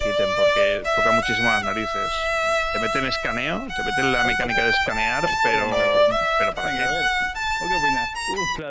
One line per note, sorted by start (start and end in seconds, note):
0.00 0.81 D5
0.84 1.22 E5
1.22 1.62 F#5
1.62 3.66 E5
3.69 4.48 F#5
4.48 4.89 G5
4.90 5.71 A5
5.71 6.11 D5
6.11 6.52 E5
6.56 7.35 F#5
7.35 8.14 A5
8.14 8.35 A#5
8.36 8.57 B5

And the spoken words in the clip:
quiten, porque toca muchísimo las narices. Te meten escaneo, te meten la mecánica de escanear, pero, pero ¿para Venga, qué? a ver. ¿Vos qué opinas? Uh, la